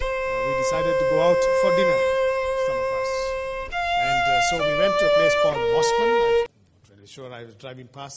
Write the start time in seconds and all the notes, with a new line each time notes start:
0.00 C5
3.71 F5
4.59 D5
5.53 A#4